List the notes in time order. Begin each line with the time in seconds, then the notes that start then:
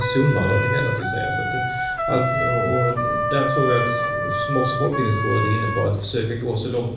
0.00 B4
1.01 F#5
1.97 E5
2.96 D5
4.92 C#5